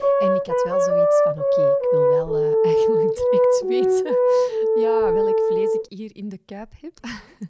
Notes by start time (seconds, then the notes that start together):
0.00 C#5
0.48 B4
0.69 C#5
0.89 D5
1.37 C#5
1.80 B4
2.27 A4
3.16 B4
3.61 F#4
4.05 B4
4.49 A4